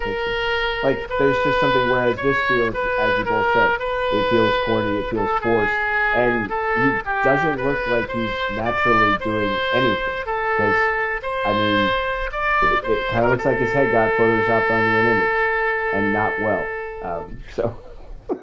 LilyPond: \new Staff \with { instrumentName = "oboe" } { \time 4/4 \tempo 4 = 111 ais'2 b'2 | cis''4 b'4 ais'4 b'4~ | b'4. a'8 gis'2 | a'4 g'4 b'4 c''4 |
d''4 c''2 a'4~ | a'8. c''2 d''4 c''16~ | c''8 ais'16 a'2.~ a'16~ | a'1 | }